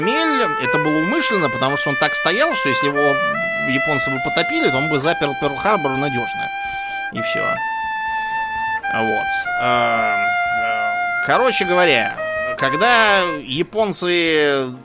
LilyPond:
\new Staff \with { instrumentName = "trumpet" } { \time 4/4 \tempo 4 = 143 a'4. b'8 c''2 | d''2 c''4 d''4 | e''2 f''2 | g''1~ |
g''4 e''4 a''2~ | a''4 g''4. f''4.~ | f''2. g''4~ | g''4 dis''4 c''2 | }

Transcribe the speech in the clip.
мель. Это было умышленно, потому что он так стоял, что если его японцы бы потопили, то он бы запер Перл-Харбор надежно. И все. Вот. Э, короче говоря, когда японцы